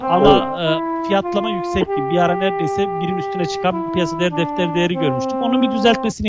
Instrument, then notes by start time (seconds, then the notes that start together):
saxophone
0.00 C4
0.62 E4
1.19 F4
1.85 G4
3.67 E4
4.28 D4
4.90 C4